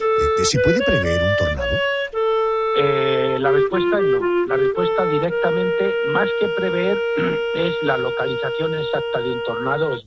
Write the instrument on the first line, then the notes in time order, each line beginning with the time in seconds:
clarinet
0.00 A4
0.54 B4
0.79 C#5
1.04 D5
1.57 C#5
2.12 A4
3.43 G4
3.70 F4
3.96 G4
4.20 F4
4.47 G4
4.73 A4
5.28 A#4